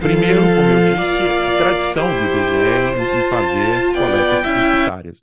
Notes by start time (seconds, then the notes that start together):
0.00 F3 F4 A4 F5
0.97 A#3 D5
1.95 E4 G4 C5 G5
2.96 F4 A5
3.93 B3 D5 G5
4.43 C#4 E4 E5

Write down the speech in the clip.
Primeiro, como eu disse, a tradição do IBGE em, em fazer coletas censitárias.